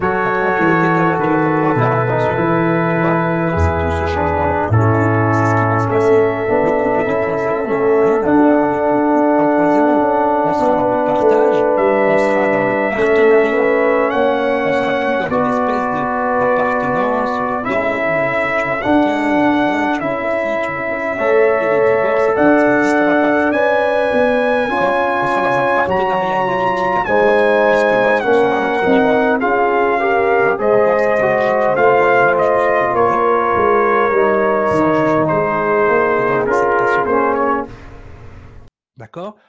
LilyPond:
<<
  \new Staff \with { instrumentName = "trumpet" } { \time 4/4 \tempo 4 = 51 cis''4 b'2. | a'4 e''2 fis''4~ | fis''2 e''2 | fis''4 d''2 e''4 |
fis''4 e''2 fis''4 | gis''2 ais''4 gis''4 | fis''4 f''4 dis''4 f''8 dis''8 | cis''2 c''4 ais'8 c''16 cis''16 | }
  \new Staff \with { instrumentName = "horn" } { \time 4/4 a'2. gis'4 | e'4 a'2.~ | a'4 b'2 a'8 b'8 | cis''4 b'2 a'4~ |
a'2 cis''4 d''4~ | d''4 cis''2 c''4 | ais'4 gis'8 ais'8 c''2 | ais'2 gis'2 | }
  \new Staff \with { instrumentName = "trombone" } { \time 4/4 fis'4. e'16 dis'16 e'4. d'8 | cis'4. d'8 e'8 cis'8 d'4~ | d'2. cis'4~ | cis'4 fis'2 e'4 |
d'4 e'4 a'2 | b'4 f'4 fis'8 f'8 dis'4 | cis'8 dis'8 f'8 g'8 gis'8 fis'8 f'4~ | f'4 dis'2 f'8 cis'8 | }
  \new Staff \with { instrumentName = "tuba" } { \time 4/4 fis8 e8 dis8 b,8 e4 e,4 | a,4 a8 b8 cis'8 a8 d'4~ | d'8 cis'8 b8 a8 g4 a4 | ais4 b2 cis'4 |
d'4 cis'4 a4 d'4 | cis'8 b8 cis'4 fis4 gis4 | ais8 c'8 cis'4 gis4 a4 | ais8 gis8 g8 dis8 gis8 ais8 cis'8 ais8 | }
>>